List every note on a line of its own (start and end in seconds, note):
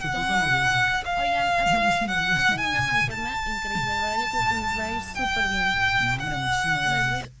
0.00 1.03 F#5
1.05 2.07 F5
2.07 2.57 F#5
2.57 3.09 G#5
3.10 5.14 A5
5.14 6.17 G5
6.19 7.22 F#5